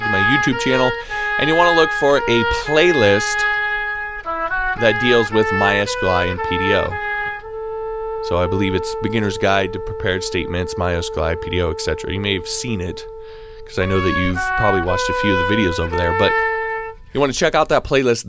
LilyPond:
\new Staff \with { instrumentName = "oboe" } { \time 4/4 \tempo 4 = 113 gis'4 ais'4 gis'2 | ais'4 gis'2. | e'8 fis'8 gis'4 a'4 b'4 | a'4 gis'4 a'2~ |
a'1~ | a'1~ | a'2 cis''4 fis'4 | b'2 a'2 | }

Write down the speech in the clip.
you to my YouTube channel. And you want to look for a playlist that deals with MySQLi and PDO. So I believe it's Beginner's Guide to Prepared Statements, MySQLi, PDO, etc. You may have seen it because I know that you've probably watched a few of the videos over there, but you want to check out that playlist.